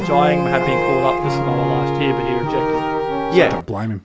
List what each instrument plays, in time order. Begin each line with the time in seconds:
0.00 double bass F3, saxophone F4, flute G#4, violin C5
0.65 double bass D#3
1.23 double bass C#3, violin A#4
2.42 double bass D#3, saxophone D#4, flute G4
3.05 saxophone C#4